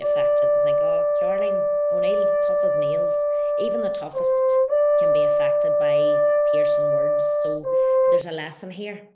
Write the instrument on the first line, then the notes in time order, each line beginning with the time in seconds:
horn
0.00 D5
4.13 C5
4.68 D5
7.63 C5